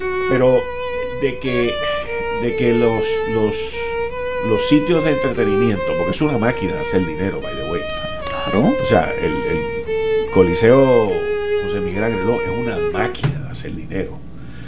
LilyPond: \new Staff \with { instrumentName = "violin" } { \time 4/4 \tempo 4 = 146 fis'4 b'2~ b'8 cis''8 | d''4 ais'4 a'2~ | a'4 ais'4 b'2 | c''4 g'4 c''4 ais'4~ |
ais'2 dis''2 | cis''4 c''4 ais'2 | a'4 ais'4 c''4 gis'4~ | gis'4 ais'2 gis'8 fis'8 | }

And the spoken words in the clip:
Pero de que, de que los, los, los sitios de entretenimiento, porque es una máquina de hacer dinero, by the way. Claro. O sea, el, el Coliseo José Miguel Agreló es una máquina de hacer dinero.